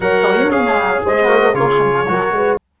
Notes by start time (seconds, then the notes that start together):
0.00 F#3 A#4 C#5 F#5
0.50 C#4 G#4 F5
1.04 G#3 C5 D#5
1.27 F#4
1.54 C#3 F4 G#4 C#5
2.08 F#3 F#4 A#4
2.31 G#3 B4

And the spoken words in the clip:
抖音平台来说，它的热搜很难买，